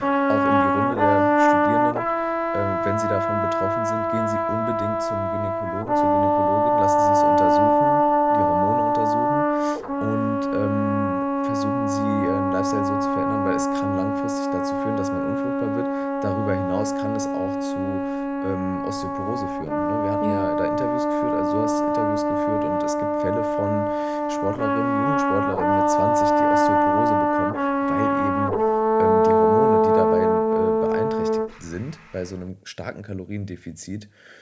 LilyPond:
\new Staff \with { instrumentName = "trombone" } { \time 4/4 \tempo 4 = 61 cis'4 d'4 e'2~ | e'2 d'2~ | d'2 cis'2~ | cis'1~ |
cis'1 | d'1~ | d'4 cis'4 d'2 | cis'4 a2. | }